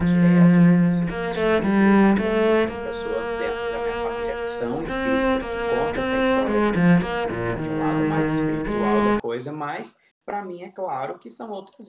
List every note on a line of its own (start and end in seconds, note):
0.00 1.08 F3
1.09 1.35 A#3
1.35 1.62 A3
1.62 2.16 G3
2.17 2.68 A3
2.68 4.84 A#3
4.88 5.40 C4
5.40 5.94 A#3
5.97 6.46 C4
6.46 6.73 G#3
6.75 7.01 F3
7.01 7.28 A#3
7.30 7.57 A#2
7.57 8.65 D#3
8.66 9.20 G#3